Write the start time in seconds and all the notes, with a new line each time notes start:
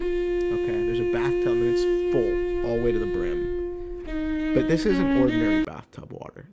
0.00 F4
4.06 D#4
4.88 C#4
5.29 D#4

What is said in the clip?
okay? There's a bathtub and it's full all the way to the brim. But this isn't ordinary bathtub water.